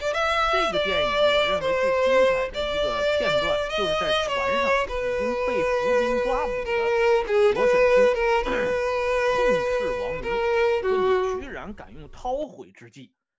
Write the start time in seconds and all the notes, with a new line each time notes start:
0.00 D5
0.14 E5
0.72 D5
1.60 C5
2.54 D5
3.69 D#5
4.27 C#5
4.88 B4
6.65 A#4
7.27 G#4
7.55 B4
8.14 A#4
8.43 B4
10.23 A#4
10.82 F#4